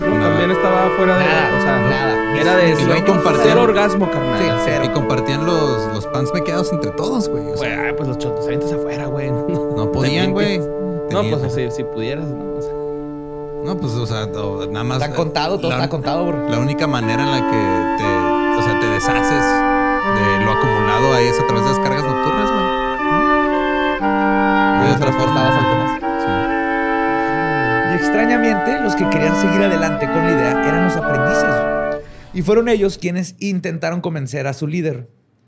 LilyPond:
<<
  \new Staff \with { instrumentName = "flute" } { \time 4/4 \tempo 4 = 60 d''2 cis''4 d''4 | e''4 cis''4 d''4 fis''4~ | fis''1~ | fis''1~ |
fis''4 a''2 g''4 | ais''2 a''2 | g''4 a''4 g''2 | fis''4 e''2 d''4 | }
  \new Staff \with { instrumentName = "oboe" } { \time 4/4 a'1 | b'4 a'2.~ | a'1~ | a'1~ |
a'2 d''2~ | d''2 dis''4 d''8 c''8 | ais'4 c''4 ais'8 a'4.~ | a'4 b'4 a'8 g'8 fis'4 | }
  \new Staff \with { instrumentName = "clarinet" } { \time 4/4 fis'2 e'4 fis'4 | e'2 d'2~ | d'1~ | d'1~ |
d'4 e'4 f'4 d'4 | g'2. fis'4 | d'4 dis'4 e'2 | d'2 cis'4 a4 | }
  \new Staff \with { instrumentName = "bassoon" } { \time 4/4 d'8 e8 fis8 g8 a4 d4 | gis4 a4 d2~ | d1~ | d1 |
d'4 cis'4 d'4 b4 | g8 a8 ais8 g8 c'4 d'4 | g4 c'4 cis'2 | d'4 g4 a4 d4 | }
>>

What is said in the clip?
¿No? Nada. También estaba fuera de... Nada, o sea, nada. Ni- era de ni sueños, compartían- cero orgasmo, carnal. Sí, así. cero. Y compartían los, los pants mequeados entre todos, güey. O Pues, sea, ah, pues los chotos avientas afuera, güey. No, no podían, güey. No, pues así, si pudieras, ¿no? O sea, No, pues, o sea, nada más. Está contado, todo la- está contado, güey. La única manera en la que te, o sea, te deshaces de lo acumulado ahí es a través de descargas nocturnas, güey. No Y hay otra forma. a los demás. Simón. Verga, güey. Y extrañamente, los que querían seguir adelante con la idea eran los aprendices. Y fueron ellos quienes intentaron convencer a su líder.